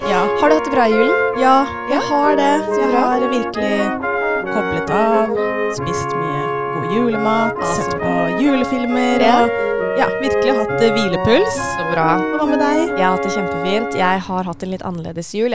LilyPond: <<
  \new Staff \with { instrumentName = "trumpet" } { \time 4/4 \tempo 4 = 135 cis''2 f''4 cis''4~ | cis''2 c''4 cis''4 | dis''4 f''4 fis''4 dis''8 cis''8 | dis''4 cis''2. |
f''4 dis''8 cis''8 dis''4 f''4~ | f''2 dis''2 | f''4 ais''4 gis''4 fis''4 | gis''8 fis''8 f''2. | }
  \new Staff \with { instrumentName = "horn" } { \time 4/4 gis'4 ais'4 c''4 ais'4~ | ais'2 gis'4 fis'8 f'8 | dis'4 gis'4 ais'4 gis'4~ | gis'1~ |
gis'1 | cis''2. c''4 | cis''2~ cis''8 b'8 ais'4 | gis'1 | }
  \new Staff \with { instrumentName = "trombone" } { \time 4/4 f'1~ | f'4 dis'2 cis'4 | gis'8 fis'8 f'8 dis'8 cis'4. c'16 ais16 | c'4 f'2. |
cis'8 dis'8 f'4 dis'4 cis'4 | gis'4 ais'2 gis'4~ | gis'4 fis'4 f'4 fis'4 | dis'4 cis'2. | }
  \new Staff \with { instrumentName = "tuba" } { \time 4/4 cis'4 ais4 a4 ais4~ | ais4 g4 gis4 ais4 | c'4 cis'4 fis4 gis4~ | gis4 cis2.~ |
cis4 cis'4 c'4 cis'4~ | cis'8 c'8 ais8 gis8 fis4 gis4 | cis4 fis4 cis'4 dis'4 | c'4 cis'2. | }
>>